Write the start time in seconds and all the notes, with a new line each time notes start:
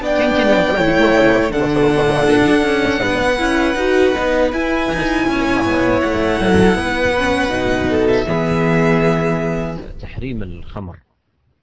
0.00 B3 D4 D5 G5
0.76 A3 E4 C#5
1.50 D3 D4 A4 F#5
2.27 D4
2.62 C#4
2.99 B3 B4
3.38 C#4 E4
3.75 D#4 F#4
4.14 B3 D#4
4.52 E4 G#5
4.93 D#4
5.27 C#4 C#5
5.64 B3
6.00 A3 F#5
6.40 F#3 A4
6.74 B3 B4
7.17 C#4
7.48 B2 D#4
7.89 A4
8.07 E5
8.26 E3 B3 G#4